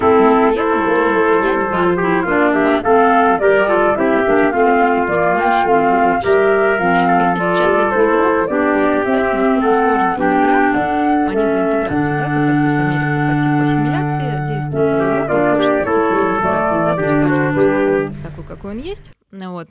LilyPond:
<<
  \new Staff \with { instrumentName = "flute" } { \time 4/4 \tempo 4 = 106 a'4 c''2. | d''8 e''8 f''4 d''4 e''4 | f''4 d''8 g''8 f''4 e''4 | f''4 d''4 c''4 d''4 |
e''4 fis''4 g''4 fis''4 | e''4 fis''2.~ | fis''2 e''4 d''4 | cis''4 d''4. c''8 b'4 | }
  \new Staff \with { instrumentName = "trumpet" } { \time 4/4 e'4 a'2~ a'8 g'8 | f'8 g'8 a'4 ais'8 a'8 g'4 | f'2. ais'4~ | ais'8 a'2~ a'8 g'4~ |
g'4 a'4 g'4 a'4~ | a'1~ | a'2~ a'8 g'8 f'8 g'8 | a'2 g'8 fis'8 g'4 | }
  \new Staff \with { instrumentName = "clarinet" } { \time 4/4 c'4 e'2 f'8 e'8 | d'4 c'4 g'8 f'8 e'8 d'8 | c'4 ais4 c'4 g'4 | c'4 f'4 e'4 d'4 |
c'2 d'2 | cis'4 d'2.~ | d'2 cis'4 d'4 | e'4 a4 d'2 | }
  \new Staff \with { instrumentName = "tuba" } { \time 4/4 a4. ais8 a8 g8 f4 | ais4 a4 g4 c'8 ais8 | a4 ais4 a4 g4 | f4. g8 a4 b4 |
c'4 a4 b4 d'4 | a4 d2.~ | d2 a4 ais4 | a8 g8 fis8 e8 d4 g4 | }
>>